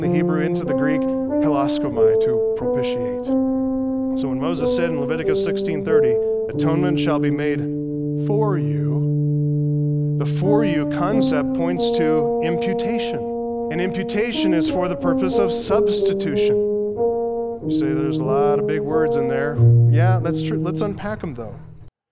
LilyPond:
\new Staff \with { instrumentName = "tuba" } { \time 4/4 \tempo 4 = 92 f4 c'4 d'4 a4 | b4 c'2 b4 | g4 a4 d2~ | d1 |
d'4 c'4 ais2~ | ais2 dis'8 cis'8 c'8 ais8 | gis8 g8 gis4 ais4 dis4 | gis4 ais4 ais,4 dis4 | }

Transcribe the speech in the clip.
the Hebrew into the Greek, hilaskomai, to propitiate. So when Moses said in Leviticus 16:30, atonement shall be made for you, the for you concept points to imputation. And imputation is for the purpose of substitution. You say there's a lot of big words in there. Yeah, that's true. Let's unpack them though.